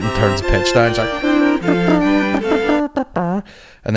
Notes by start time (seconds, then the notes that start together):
0.00 C4 G4 E5 A#5
0.40 F4 C5 A5
0.80 A#3 D5 G5
1.02 E4
1.11 D4
1.21 C4 E4 C5
1.40 A#4
1.60 F3 F4 A4 F5
1.84 E4
2.00 G3 D4 B4 G5
2.39 A3 C4 A4 F5
2.61 B3 D4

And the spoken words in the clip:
and turns the pitch down. It's like, and